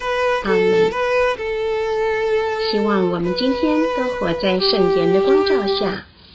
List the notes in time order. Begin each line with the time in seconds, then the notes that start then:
0.00 B4
0.47 A4
0.91 B4
1.37 A4
3.24 B4
4.58 G4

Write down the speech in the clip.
阿门。希望我们今天都活在圣言的光照下。